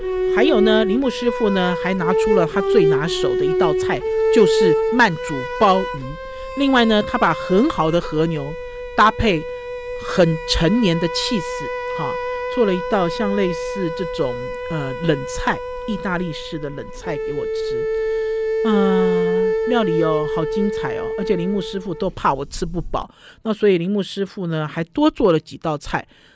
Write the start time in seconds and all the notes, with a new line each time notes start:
0.00 F#4
1.02 B4
1.99 A4
2.51 G4
3.02 F#4
4.00 A4
5.00 B4
6.00 C5
8.00 B4
17.02 A4